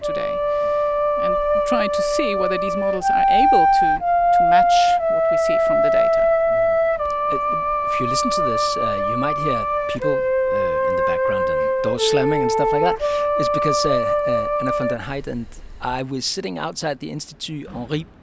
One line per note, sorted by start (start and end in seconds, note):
0.00 2.99 D5
2.99 3.99 G5
3.99 4.98 F5
4.98 6.97 E5
6.97 9.97 D5
10.00 11.97 C5
11.97 12.97 A4
12.99 14.99 D5